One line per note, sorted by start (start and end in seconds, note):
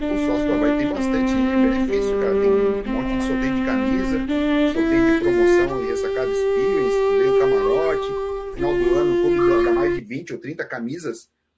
0.00 0.95 D4
0.95 1.88 C4
1.88 2.84 G3
2.85 4.28 C4
4.28 4.74 D4
4.74 5.21 E4
5.21 5.68 F4
5.68 8.54 G4
8.58 9.99 F4